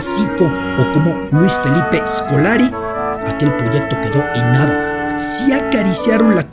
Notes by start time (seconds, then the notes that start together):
0.00 C#4 F4 A#4
0.26 D#4
0.38 C#4
0.49 F#3
1.30 B3 F#4 D#5
1.78 A3
2.23 G#3 G#4 E5
2.70 A3 E4 C#5
2.93 B3 D5
3.14 C#4 A4 E5
3.40 B3 D4
3.63 C#4 E4
3.86 A3 C#4
4.09 D4 F#5
4.55 D3
5.49 A3 C#4 E5
5.95 B3 D4 D5
6.21 G#4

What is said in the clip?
Zico o como Luis Felipe Scolari, aquel proyecto quedó en nada sí acariciaron la